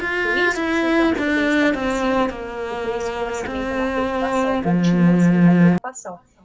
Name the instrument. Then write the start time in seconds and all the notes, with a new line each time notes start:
cello
0.00 F4
0.55 E4
1.18 D4
1.74 C4
2.29 A#3
3.46 C4
4.64 F3